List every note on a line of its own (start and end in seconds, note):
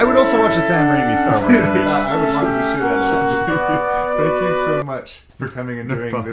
0.00 0.69 C#4
0.00 0.71 E4
0.00 1.39 A4
0.00 0.71 E5
0.71 1.40 D4
0.71 1.08 D4
0.71 1.40 F#5
1.08 1.38 C#4
1.38 2.09 G3
1.38 2.06 D4
1.38 2.09 B4
1.38 2.77 E5
2.06 2.79 A3
2.06 3.44 C#4
2.06 2.43 A4
2.43 2.78 G4
2.78 3.47 A#3
2.78 4.16 F#4
2.78 3.48 F#5
3.47 4.82 B3
3.47 4.15 B3
3.47 4.82 D5
4.15 4.82 F#4
4.15 4.82 B4